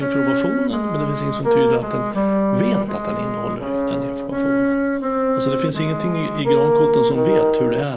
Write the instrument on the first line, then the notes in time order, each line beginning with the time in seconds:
bassoon
0.00 C#4
0.71 G#3
1.43 A#3
1.81 G#3
2.14 G3
2.86 G#3
3.58 C#3
4.30 C#4
5.00 C4
5.73 G#3
6.44 A#3
7.13 D#3